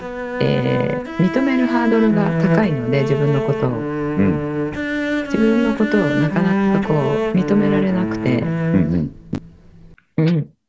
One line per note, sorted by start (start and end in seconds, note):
0.00 1.05 B3
1.06 2.11 E4
2.11 2.63 E3
2.64 3.68 A3
3.68 4.73 D3
4.74 5.25 D4
5.25 5.78 C#4
5.78 6.30 D4
6.30 6.83 G3
6.85 7.35 A3
7.35 7.88 D3
7.89 8.41 A2
8.41 8.93 E3